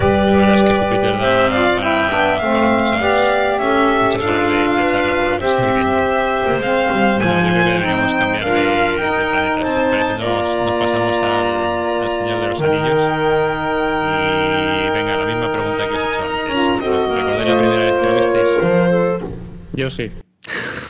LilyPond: <<
  \new Staff \with { instrumentName = "violin" } { \time 4/4 \tempo 4 = 100 d''2 e''8 f''8 g''4 | f''2 e''4 f''4~ | f''4 e''2 f''4 | gis''4 g''4 f''4 g''4 |
a''4 ais''2.~ | ais''4 g''2.~ | g''2~ g''8 gis''8 ais''4 | dis''2 cis''4 c''4 | }
  \new Staff \with { instrumentName = "clarinet" } { \time 4/4 b'2 c''8 d''8 e''4~ | e''4 d''4 a'2 | b'4 c''2.~ | c''2 ais'2 |
c''4 d''2.~ | d''4 ais'2.~ | ais'1 | a'8 ais'8 c''4. ais'4 a'8 | }
  \new Staff \with { instrumentName = "saxophone" } { \time 4/4 g'2~ g'8 f'8 e'8 d'8 | c'4 g'2 f'4~ | f'4 g'2 c'4 | f'4 dis'4 f'4 dis'4~ |
dis'4 f'2.~ | f'4 dis'2.~ | dis'2.~ dis'8 f'8 | fis'4 f'2. | }
  \new Staff \with { instrumentName = "double bass" } { \time 4/4 g2 c'4. b8 | a4 b4 cis'4 d'4~ | d'4 c'4.~ c'16 ais16 gis8 g8 | f4 c'4 d'4 dis'4 |
c'4 ais2.~ | ais4 dis2.~ | dis2 dis'4. cis'8 | c'8 ais8 a4 ais4 f4 | }
>>